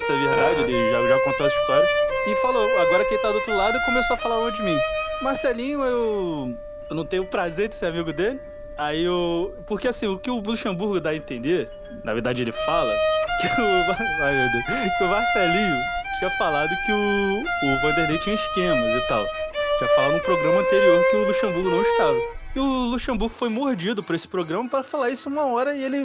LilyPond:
\new Staff \with { instrumentName = "violin" } { \time 4/4 \tempo 4 = 86 ais'4 c''4 d''4 c''4~ | c''4 f''4 dis''2 | d''1~ | d''1~ |
d''2 dis''4 f''4 | g''4 f''2 g''4~ | g''4 f''4 dis''2 | d''4 c''2 ais'4 | }